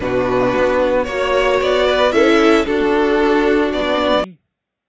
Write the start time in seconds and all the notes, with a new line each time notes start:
0.00 B2 D4 F#4 B4
0.55 B3
1.04 A#3 F#4 C#5
1.60 B3 D5
1.86 B4
2.12 C#4 E4 A4 E5
2.65 D4 F#4 A4
3.72 B3 D5